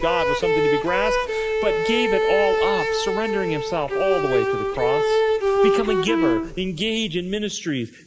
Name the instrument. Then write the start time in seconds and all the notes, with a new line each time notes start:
violin
0.00 B4
0.40 A4
0.86 B4
1.26 A4
3.88 G4
4.78 A4
5.40 G4
5.86 F#4
6.07 E4